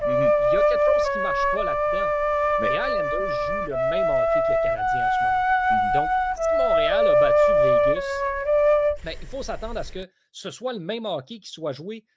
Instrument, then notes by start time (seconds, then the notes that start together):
flute
0.00 D5
1.04 C#5
1.56 D5
3.70 E5
4.76 F#5
6.36 E5
6.89 D5
7.94 C#5
8.44 D5